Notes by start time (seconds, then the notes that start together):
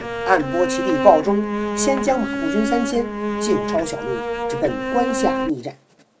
0.00 A#3
0.40 C4
1.23 G#3
2.10 C#4
2.94 G#3
3.80 A#3
4.67 C4